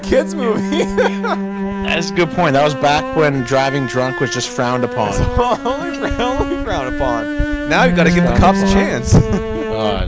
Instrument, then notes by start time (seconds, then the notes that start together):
cello
0.00 G3
2.21 C4
3.36 F4
4.43 B3
5.56 C#4
6.68 D4
7.76 F3
8.33 G3
8.87 A3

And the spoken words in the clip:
kids movie? That's a good point. That was back when driving drunk was just frowned upon. only, only frowned upon. Now you got to give the cops a chance. Uh,